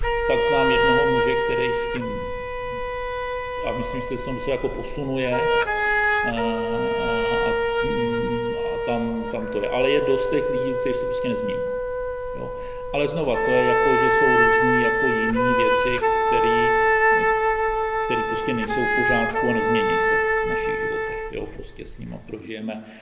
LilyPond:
\new Staff \with { instrumentName = "oboe" } { \time 4/4 \tempo 4 = 90 ais'2. b'4~ | b'1 | ais'8 gis'4 ais'2~ ais'8~ | ais'2 b'2~ |
b'1 | a'2. b'4 | a'1 | gis'4 a'2. | }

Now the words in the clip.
Pak znám jednoho muže, který s tím, a myslím, že se to docela jako posunuje, a, a, a tam, tam to je. Ale je dost těch lidí, kteří to prostě nezmění. Jo. Ale znova, to je jako, že jsou různý jako jiné věci, které které prostě nejsou v pořádku a nezmění se v našich životech. Jo? Prostě s nimi prožijeme.